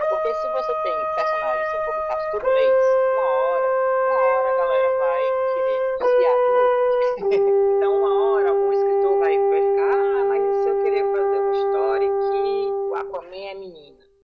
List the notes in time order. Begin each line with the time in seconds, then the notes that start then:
0.00 D#5
2.43 C5
6.01 B4
7.21 G4